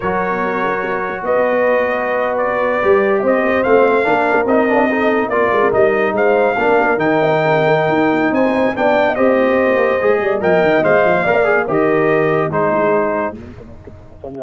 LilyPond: <<
  \new Staff \with { instrumentName = "trumpet" } { \time 4/4 \tempo 4 = 144 cis''2. dis''4~ | dis''4.~ dis''16 d''2 dis''16~ | dis''8. f''2 dis''4~ dis''16~ | dis''8. d''4 dis''4 f''4~ f''16~ |
f''8. g''2.~ g''16 | gis''4 g''4 dis''2~ | dis''4 g''4 f''2 | dis''2 c''2 | }
  \new Staff \with { instrumentName = "horn" } { \time 4/4 ais'2. b'4~ | b'2.~ b'8. c''16~ | c''4.~ c''16 ais'2 a'16~ | a'8. ais'2 c''4 ais'16~ |
ais'1 | c''4 d''4 c''2~ | c''8 d''8 dis''2 d''4 | ais'2 gis'2 | }
  \new Staff \with { instrumentName = "trombone" } { \time 4/4 fis'1~ | fis'2~ fis'8. g'4~ g'16~ | g'8. c'4 d'4 dis'8 d'8 dis'16~ | dis'8. f'4 dis'2 d'16~ |
d'8. dis'2.~ dis'16~ | dis'4 d'4 g'2 | gis'4 ais'4 c''4 ais'8 gis'8 | g'2 dis'2 | }
  \new Staff \with { instrumentName = "tuba" } { \time 4/4 fis2. b4~ | b2~ b8. g4 c'16~ | c'8. a4 ais4 c'4~ c'16~ | c'8. ais8 gis8 g4 gis4 ais16~ |
ais8. dis2~ dis16 dis'4 | c'4 b4 c'4. ais8 | gis8 g8 f8 dis8 gis8 f8 ais4 | dis2 gis2 | }
>>